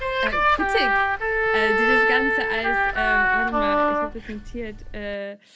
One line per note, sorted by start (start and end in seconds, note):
0.00 0.29 C5
0.31 0.58 D5
0.58 1.17 G4
1.20 2.62 A4
2.62 2.92 G4
2.94 3.51 F#4
3.51 4.10 D4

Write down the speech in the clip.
äh, Kritik, äh, die das Ganze als, äh, warte mal, ich habe das notiert, äh,